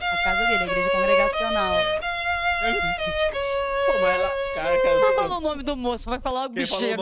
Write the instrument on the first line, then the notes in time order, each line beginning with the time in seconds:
violin
0.00 F5
0.67 C#5
1.32 D#5
2.01 F5
2.98 D#5
3.33 C#5
4.62 C5